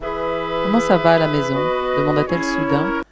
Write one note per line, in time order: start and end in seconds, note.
0.00 1.51 E3
0.00 1.53 G#4
0.00 2.28 B4
0.00 1.52 E5
1.51 2.27 B3
1.51 2.28 F#4
1.51 2.26 D#5
2.26 3.03 C#4
2.26 3.03 E4
2.26 2.66 G#4
2.26 3.02 C#5
2.68 3.03 A#4